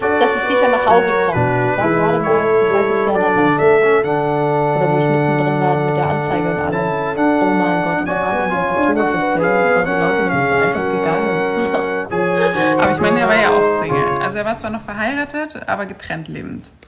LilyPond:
<<
  \new Staff \with { instrumentName = "trumpet" } { \time 4/4 \tempo 4 = 134 d''2 cis''4 b'4~ | b'4 cis''2 d''4 | e''4 fis''2.~ | fis''2. a''4 |
fis''2 gis''2 | fis''4 f''4 fis''4 f''4 | fis''2. gis''4~ | gis''8 fis''8 cis''8 ais'8 c''4 cis''4 | }
  \new Staff \with { instrumentName = "horn" } { \time 4/4 a'4 b'4 ais'4 fis'4 | gis'4 a'2.~ | a'1~ | a'1~ |
a'2 d''4 cis''4 | a'8 b'4. ais'4 gis'4 | ais'2. cis''4 | c''4 cis''4 gis'2 | }
  \new Staff \with { instrumentName = "trombone" } { \time 4/4 fis'2. d'4 | e'2. d'4~ | d'8 cis'8 d'2.~ | d'2. e'4 |
d'2 fis'4 f'4 | fis'4 gis'4 cis'2~ | cis'2. gis'4 | fis'4 gis'8 fis'16 f'16 dis'4 f'4 | }
  \new Staff \with { instrumentName = "tuba" } { \time 4/4 d'8 cis'8 b4 fis4 b,4 | e4 a4 g4 fis8 d8 | a4 d2.~ | d2 d'4 cis'4 |
d'2 cis'8 b8 cis'8 d'8~ | d'4 cis'8 b8 cis'4 cis4 | fis2. f4 | dis4 f8 fis8 gis4 cis4 | }
>>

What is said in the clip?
dass ich sicher nach Hause komme. Das war gerade mal ein halbes Jahr danach. Oder wo ich mittendrin war mit der Anzeige und allem oh mein Gott. Und dann waren wir in dem Oktoberfestzelt und es war so laut und dann bist du einfach gegangen. aber ich meine, er war ja auch Single. Also er war zwar noch verheiratet, aber getrennt lebend.